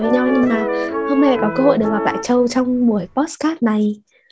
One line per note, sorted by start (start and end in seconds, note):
0.00 0.24 B3
0.00 0.23 D4
0.00 0.45 F#4
0.00 0.46 D5
0.23 0.46 A3
0.23 0.46 C#4
0.46 0.90 G#3
0.46 0.89 B3
0.46 1.13 E4
0.46 0.68 E5
0.68 0.90 D5
0.89 1.35 A3
0.89 1.22 C#4
0.89 1.33 C#5
1.14 1.55 A4
1.22 1.34 D4
1.33 1.80 E3
1.33 1.56 E4
1.33 1.78 B4
1.55 1.79 B3
1.55 1.77 G#4
1.79 2.25 A3
1.79 2.24 C#4
1.79 2.26 E4
1.79 2.27 A4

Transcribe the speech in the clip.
với nhau nhưng mà hôm nay lại có cơ hội được gặp lại Châu trong buổi podcast này.